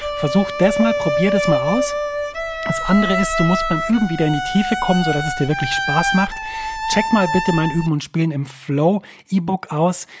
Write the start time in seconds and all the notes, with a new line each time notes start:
0.00 D5
2.34 E5
3.93 F#5
5.49 G5
6.30 A5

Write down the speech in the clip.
Versuch das mal, probier das mal aus. Das andere ist, du musst beim Üben wieder in die Tiefe kommen, so dass es dir wirklich Spaß macht. Check mal bitte mein Üben und Spielen im Flow E-Book aus.